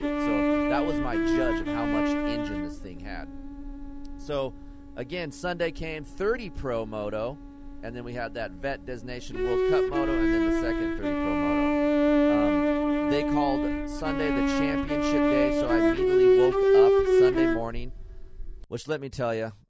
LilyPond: \new Staff \with { instrumentName = "viola" } { \time 4/4 \tempo 4 = 109 d'2 e'4 d'4~ | d'4 cis'2.~ | cis'1~ | cis'1~ |
cis'4 fis'4 e'2 | d'1~ | d'4. cis'4. d'4~ | d'8 e'8 fis'4 g'4 fis'8 e'8 | }